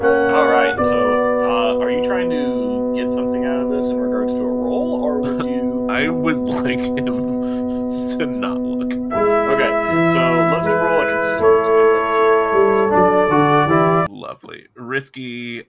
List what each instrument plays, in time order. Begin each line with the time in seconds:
0.00 tuba A#3, trombone C#4, horn C#5, trumpet F#5
0.75 tuba B3, trombone F#4, horn B4, trumpet D5
1.53 trumpet D#5
9.09 tuba G#3, trombone E4, trumpet E5
9.88 tuba E3
10.62 tuba G#3, trumpet B4
11.38 tuba A3, horn A4, trumpet C#5
12.52 tuba G3
12.89 tuba F#3, trombone D4, trumpet D5
13.28 tuba D3, trombone F#4
13.66 tuba E3, trombone E4, horn G4